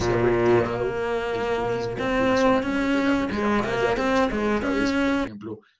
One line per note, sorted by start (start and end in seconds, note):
0.00 0.64 A#2
0.65 1.97 A#3
1.98 2.63 C4
2.63 3.28 C#4
3.31 3.64 G#3
3.64 3.97 A#3
3.97 4.29 C4
4.31 4.62 G#3
4.62 5.27 C#4